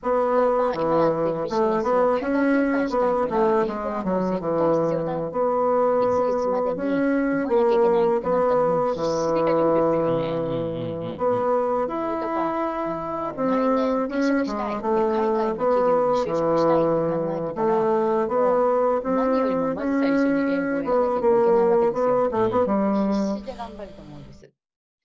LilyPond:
\new Staff \with { instrumentName = "bassoon" } { \time 4/4 \tempo 4 = 82 b4 e4 a8 b8 cis'4 | b8 a8 gis8 fis8 e4~ e16 b8.~ | b4~ b16 cis'4 ais4 b8.~ | b16 e2. b8.~ |
b16 e'2 c'4 cis'8 gis16~ | gis16 a4 b4 e4.~ e16 | a4 b4 c'4 cis'4~ | cis'8 b8 ais4 b8 a16 b16 g4 | }